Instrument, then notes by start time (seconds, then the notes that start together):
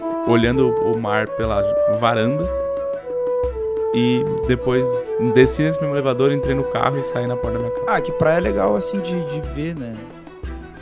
horn
0.00 E4
0.52 A4
1.03 B4
1.26 C#5
1.52 D5
2.01 C#5
3.03 B4
3.52 A4
4.55 B4
5.04 A4
5.54 C#5
6.08 B4